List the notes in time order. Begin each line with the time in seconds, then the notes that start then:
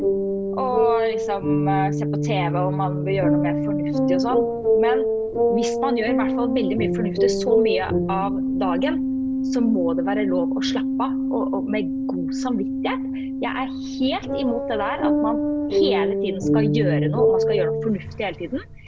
0.00 G3
0.71 A3
1.41 D3
3.21 D4
3.92 C4
4.31 A#3
4.62 A3
5.35 A#3
6.06 C4
6.78 F3
7.16 G3
7.46 A3
7.90 F3
8.20 C4
14.27 C#4
15.00 D4
15.69 G3
16.41 D3
17.16 A3